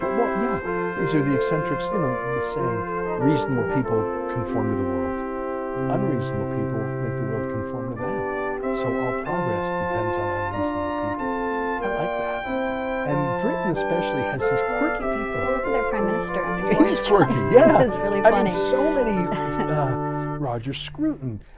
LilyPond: <<
  \new Staff \with { instrumentName = "trumpet" } { \time 4/4 \tempo 4 = 94 c''2. d''4 | c''4 ais'4 a'4 g'4~ | g'1~ | g'8 d''4 e''4 a''4.~ |
a''8 ais''4 a''4 g''4.~ | g''8 a''4 g''4 f''4 e''8~ | e''8 f''8 d''2 c''4 | d''4 b'4 a'2 | }
  \new Staff \with { instrumentName = "horn" } { \time 4/4 g'4 a'8 ais'8 c''4. ais'8~ | ais'8 a'4 g'8 f'2 | e'1~ | e'8 g'2 c''4.~ |
c''8 d''4 a'4 d''4 c''8~ | c''4. b'4 c''8 d''8 e''8 | c''4. b'16 a'16 b'4 g'4 | a'4 g'4 fis'2 | }
  \new Staff \with { instrumentName = "trombone" } { \time 4/4 e'4 f'2.~ | f'8. dis'16 d'8 e16 d'16 c'2~ | c'1~ | c'8 d'4 c'4 f'4.~ |
f'2.~ f'8 e'8~ | e'8 f'8 e'8 d'4 a'4 g'8~ | g'8 f'8 a'8 f'8 d'8 g'16 f'16 e'4 | d'1 | }
  \new Staff \with { instrumentName = "tuba" } { \time 4/4 c'4 f8 g8 a8 f8 ais4 | f4 g4 a8 ais8 c'4~ | c'4 c2~ c8 c'8~ | c'8 b4 c'4 f4 f'8~ |
f'8 d'4 c'4 ais4 c'8~ | c'8 f4 g4 a8 b8 c'8 | b8 a8 f4 g4 c4 | fis4 g4 d2 | }
>>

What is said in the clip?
Well, yeah, these are the eccentrics, you know, the saying, reasonable people conform to the world. Unreasonable people make the world conform to them. So all progress depends on unreasonable people. I like that. And Britain especially has these quirky people. Well, look at their prime minister. I mean, Boris quirky. Johnson yeah, is really funny. I mean, so many. Uh, Roger Scruton.